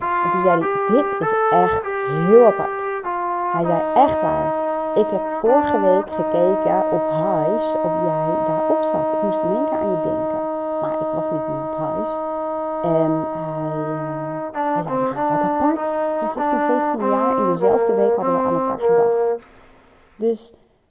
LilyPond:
\new Staff \with { instrumentName = "trombone" } { \time 4/4 \tempo 4 = 99 f'4 g'4 a'4 g'4~ | g'4 f'4 dis'2~ | dis'4 d'4 dis'2~ | dis'1~ |
dis'1~ | dis'1 | d'8 c'8 d'4 dis'4 d'4 | c'4 ais4 c'4 ais4 | }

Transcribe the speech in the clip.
En toen zei hij, dit is echt heel apart. Hij zei, echt waar. Ik heb vorige week gekeken op huis of jij daarop zat. Ik moest in één keer aan je denken. Maar ik was niet meer op huis. En hij, uh, hij zei, nou wat apart. Na 16, 17 jaar in dezelfde week hadden we aan elkaar gedacht. Dus